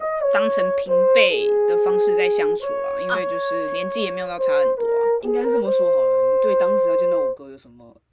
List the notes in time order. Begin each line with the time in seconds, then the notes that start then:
0.00 D#5
0.21 C#5
0.87 C5
1.30 G#4
2.60 C#5
4.37 C5
4.77 A#4
5.23 G#4
5.43 A#4
5.64 C5